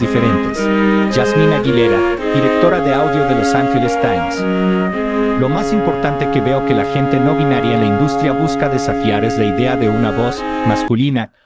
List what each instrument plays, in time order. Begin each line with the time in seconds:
0.00 cello G#3, viola C4, clarinet G#4, flute D#5
0.53 cello G3, viola D#4, clarinet A#4
1.09 cello G#3, viola G#4, clarinet C5
1.63 cello A#3, viola F4, clarinet A#4, flute C#5
2.17 cello C4, viola D#4, clarinet G#4, flute D#5
2.73 viola C#4, cello C#4, flute F5
3.81 cello A#3, clarinet A#4
4.35 cello F#3, flute D#5
4.91 cello G#3, viola C4, clarinet G#4
5.45 cello C#3, viola C#4, flute F5
9.83 cello C#4
10.08 flute F#5
10.36 cello C4, viola D#4, flute G#5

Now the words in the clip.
diferentes. Jasmine Aguilera, directora de audio de Los Angeles Times. Lo más importante que veo que la gente no binaria en la industria busca desafiar es la idea de una voz, masculina